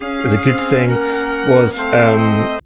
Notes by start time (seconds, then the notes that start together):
0.00 C#4 G#4 F5
0.46 C4
0.86 A#3 A#4 F#5
1.71 A3 C4 F5
1.77 C5
2.18 D#5